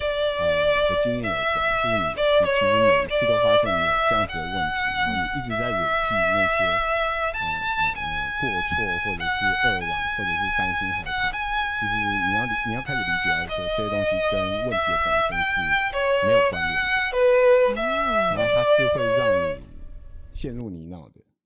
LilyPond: \new Staff \with { instrumentName = "violin" } { \time 4/4 \tempo 4 = 98 d''2 e''4. d''8 | cis''4 d''4 e''4 fis''4~ | fis''4 e''2. | a''4 gis''2 fis''4 |
gis''2 fis''8 gis''4.~ | gis''4 fis''4 dis''2 | e''4 g''4 cis''4 fis''4 | b'4 e''4 d''4 cis''4 | }